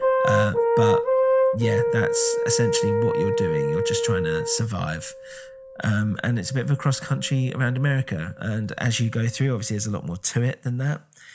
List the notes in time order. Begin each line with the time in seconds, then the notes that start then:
0.00 C5
0.54 A#4
1.04 C5
1.60 A#4
4.71 C5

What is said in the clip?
Uh, but yeah, that's essentially what you're doing. You're just trying to survive. Um, and it's a bit of a cross country around America. And as you go through, obviously, there's a lot more to it than that.